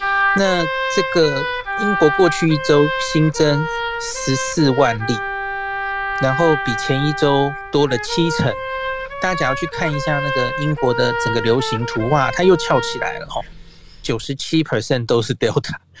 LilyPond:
\new Staff \with { instrumentName = "oboe" } { \time 4/4 \tempo 4 = 145 g'4 c''2 b'4 | g'2 c''2 | ais'2 c''4 ais'4 | g'1~ |
g'2. gis'8 ais'8~ | ais'8 c''4. cis''4. ais'8 | c''2 ais'2 | a'8 ais'8 c''4 ais'2 | }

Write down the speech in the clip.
那这个英国过去一周新增十四万例，然后比前一周多了七成。大家只要去看一下那个英国的整个流行图哇，它又翘起来了哈。九十七 percent 都是 Delta，